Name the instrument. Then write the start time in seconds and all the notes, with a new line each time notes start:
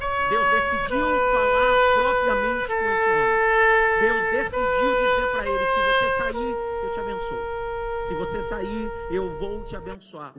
oboe
0.00 C#5
0.90 B4
2.68 A4
4.52 B4
5.44 C5
6.33 A#4